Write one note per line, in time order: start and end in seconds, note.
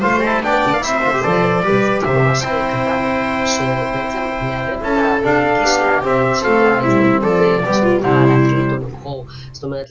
0.00 0.43 A3
0.00 0.22 F4
0.00 0.40 C5
0.00 0.22 F5
0.25 0.42 E4
0.25 0.43 A5
0.42 0.82 B3
0.42 0.80 D4
0.42 0.83 D5
0.42 0.73 G5
0.73 0.83 F5
0.80 1.22 C4
0.80 1.00 E4
0.80 1.62 C5
0.80 1.23 E5
1.01 1.11 F4
1.12 1.22 G4
1.22 1.61 F3
1.22 1.62 A4
1.22 2.02 D5
1.61 2.01 G3
1.61 2.42 G4
1.61 2.02 B4
2.03 2.42 C3
2.03 4.84 C5
2.03 2.40 E5
2.40 4.82 C4
2.40 5.22 E4
2.40 4.80 G5
4.82 5.22 C#4
4.82 5.63 A4
4.82 5.23 A5
5.23 6.03 D4
5.23 5.63 D4
5.23 6.05 F5
5.63 6.03 B3
5.63 6.41 G4
6.03 7.63 C4
6.03 6.44 C4
6.03 6.43 E5
6.41 6.84 A3
6.41 6.81 A4
6.41 6.82 F5
6.82 7.23 G3
6.82 7.21 E4
6.82 7.22 E5
7.21 7.63 F3
7.21 7.61 A4
7.21 8.03 D5
7.63 8.02 G3
7.63 8.02 B3
7.63 7.82 G4
7.82 8.02 F4
8.02 8.82 C3
8.02 8.82 G3
8.02 8.84 E4
8.02 8.84 C5